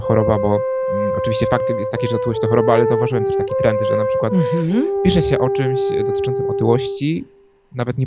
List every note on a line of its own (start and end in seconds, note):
0.00 1.94 C5
1.94 2.32 B4
2.32 3.10 A4
3.11 3.48 G4
3.48 4.26 C5
4.26 4.65 B4
4.69 7.03 G4